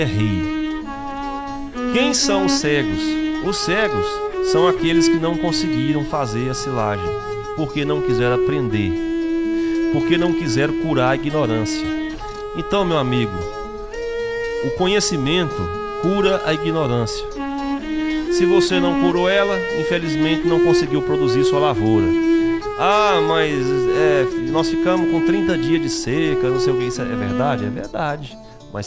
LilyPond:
\new Staff \with { instrumentName = "viola" } { \time 4/4 \tempo 4 = 69 dis'4 cis'4 b8 cis'8 dis'4 | gis'4 fis'8 e'8 dis'4 gis'4~ | gis'4 fis'4 e'2~ | e'4 dis'4 gis'2 |
ais'4 gis'2. | cis'8 dis'8 f'8 cis'8 ais'4 dis'8 f'8 | fis'4 e'4 gis'4 fis'4 | e'2 fis'4 b4 | }